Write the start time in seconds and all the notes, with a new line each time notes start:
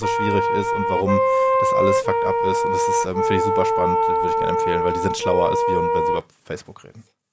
0.01 A#4
1.05 C5
2.03 A#4
3.12 A4
5.19 A#4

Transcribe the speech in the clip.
so schwierig ist und warum das alles fucked up ist. Und das ist, ähm, finde ich, super spannend, würde ich gerne empfehlen, weil die sind schlauer als wir und wenn sie über Facebook reden.